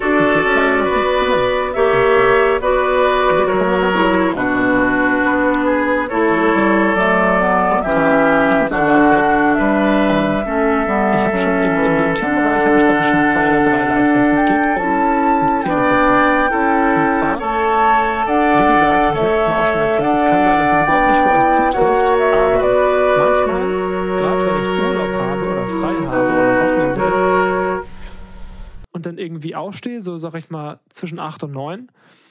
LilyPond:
<<
  \new Staff \with { instrumentName = "flute" } { \time 4/4 \tempo 4 = 69 d''2 e''4 d''4 | cis''4 b'2 cis''4 | d''4 e''4 fis''4 e''4~ | e''2 fis''2~ |
fis''8 g''8 a''4 g''2 | a''4 fis''4 e''4 fis''4 | g''4 fis''8 e''8 d''4 cis''4~ | cis''2 b'4 cis''4 | }
  \new Staff \with { instrumentName = "oboe" } { \time 4/4 a'4 b'4 cis''4 b'4 | ais'4 fis'4. gis'8 a'4~ | a'4 g'4 fis'4 b'4 | a'1~ |
a'2 d''4 a'4 | cis''4 d''4 cis''4 d''4~ | d''4 cis''4 b'4 ais'4~ | ais'2 fis'4 ais'4 | }
  \new Staff \with { instrumentName = "clarinet" } { \time 4/4 fis'2 g'4 fis'4~ | fis'8 e'8 d'2 e'4 | a8 b8 cis'4 d'2 | cis'8 b8 cis'4 d'2~ |
d'4 e'4 d'4 e'4 | a'1 | d'8 e'8 fis'2.~ | fis'4. e'8 dis'4 fis'4 | }
  \new Staff \with { instrumentName = "bassoon" } { \time 4/4 d'8 cis'8 b4 ais4 b4 | fis4 b,4 b4 a8 g8 | fis4 e4 d4 g4 | a8 g8 fis8 e8 d2 |
d'4 cis'4 b4 cis'4 | a4 d'4 a4 d'4 | b4 ais4 b4 fis4~ | fis2 b,4 fis4 | }
>>